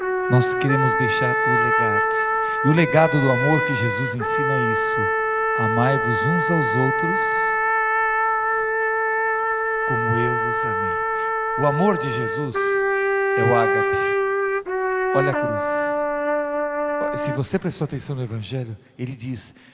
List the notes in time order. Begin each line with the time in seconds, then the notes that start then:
0.00 F#4
0.68 A4
2.76 B4
4.20 A4
12.54 G4
14.66 F#4
15.33 D4